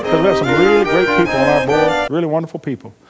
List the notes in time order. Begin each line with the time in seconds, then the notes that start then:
0.00 C4 D#4 G#4 D#5
0.25 G4
0.43 D4 F4 A#4 F5
0.64 G#4
0.84 D#4 G4 A#4 G5
1.06 D4 F4
1.24 C4 D#4 C5 G#5
1.66 B3 D4 D5 G5
1.88 F5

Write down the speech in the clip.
Because we have some really great people on our board, really wonderful people